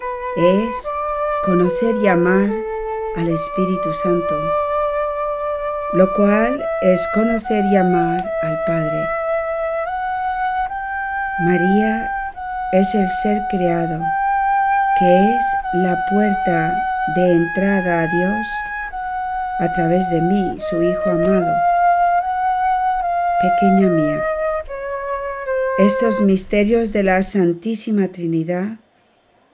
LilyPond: \new Staff \with { instrumentName = "flute" } { \time 4/4 \tempo 4 = 73 b'4 d''4 b'4 a'4 | d''1 | e''4 fis''4 e''2 | fis''4 g''2 fis''4~ |
fis''4 g''2 fis''4~ | fis''4 gis''2 fis''4~ | fis''4 dis''4 f''4 fis''4 | f''4 dis''4 cis''4 c''4 | }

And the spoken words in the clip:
es conocer y amar al Espíritu Santo, lo cual es conocer y amar al Padre. María es el ser creado que es la puerta de entrada a Dios a través de mí, su Hijo amado. Pequeña mía, estos misterios de la Santísima Trinidad